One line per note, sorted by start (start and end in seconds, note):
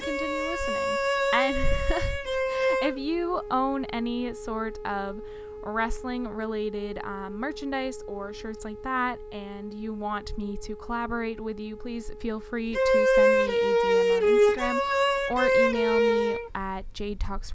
0.00 2.25 C#5
2.25 2.95 C5
2.95 12.70 G#4
12.73 13.47 C5
13.47 14.20 A#4
14.20 14.58 G#4
14.58 15.33 C#5
15.36 15.72 C5
15.72 16.47 A#4